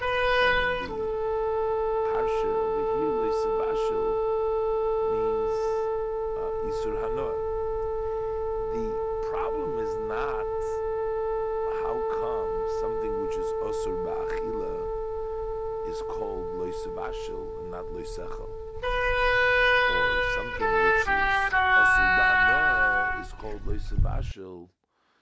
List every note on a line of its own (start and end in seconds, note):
0.00 0.88 B4
0.88 18.79 A4
18.82 20.60 B4
20.60 21.05 A4
21.05 21.50 G4
21.51 23.30 F#4